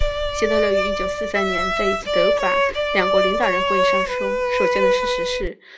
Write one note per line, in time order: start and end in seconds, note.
0.00 1.34 D5
1.34 2.02 E5
2.06 2.37 D5
2.37 2.71 C#5
2.74 3.40 D5
3.40 4.07 C#5
4.07 5.43 B4